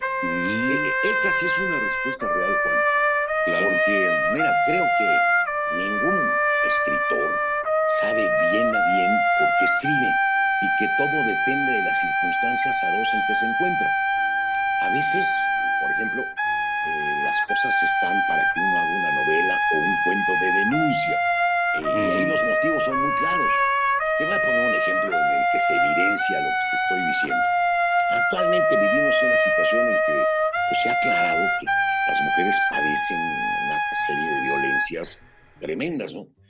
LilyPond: \new Staff \with { instrumentName = "trumpet" } { \time 4/4 \tempo 4 = 55 c''2 d''4 dis''4 | f''4 d''2 dis''4 | f''4 g''2.~ | g''2. gis''4 |
g''4 gis''2 f''4 | dis''4 cis''4 dis''4 f''4 | fis''4 f''4 dis''2 | f''4 g''4 gis''2 | }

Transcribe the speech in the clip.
Mm. E, esta sí es una respuesta real, Juan. Claro. Porque, mira, creo que ningún escritor, sabe bien a bien por qué escribe y que todo depende de las circunstancias azarosa en que se encuentra. A veces, por ejemplo, eh, las cosas están para que uno haga una novela o un cuento de denuncia. Eh, y ahí los motivos son muy claros. Te voy a poner un ejemplo en el que se evidencia lo que te estoy diciendo. Actualmente vivimos una situación en que pues, se ha aclarado que las mujeres padecen una serie de violencias tremendas, ¿no?